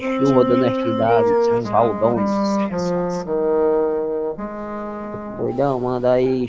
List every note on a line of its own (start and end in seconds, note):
0.00 1.07 C4
1.07 1.61 A#3
1.63 2.14 G#3
2.14 2.69 G3
2.69 3.24 F3
3.25 4.34 D#3
4.37 5.46 G#3